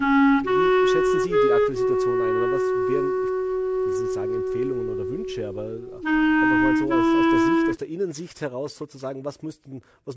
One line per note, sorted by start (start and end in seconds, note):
0.00 0.42 C#4
0.44 1.29 F#4
1.29 1.71 G#4
1.71 6.03 F#4
6.03 6.87 D#4
6.87 7.73 E4